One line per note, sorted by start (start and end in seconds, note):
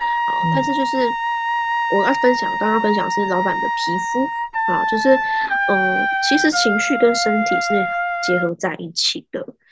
0.00 4.50 A#5
4.52 5.50 A5
5.50 6.50 G5
6.51 8.49 F5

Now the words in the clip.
好，但嗯，是就是我要分享，刚刚分享是老板的皮肤啊，就是嗯、呃其实情绪跟身体是结合在一起的。